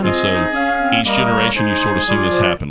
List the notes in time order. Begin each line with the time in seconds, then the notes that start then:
0.00 C4 F4 G#4 D#5
0.31 D#4
0.51 C#4 F5
0.79 C4
1.03 G3 A#3 A#4 D#5
1.28 C#5
1.54 G#3 D#4 G#4 C5
2.06 G3 F4 D5
2.29 F3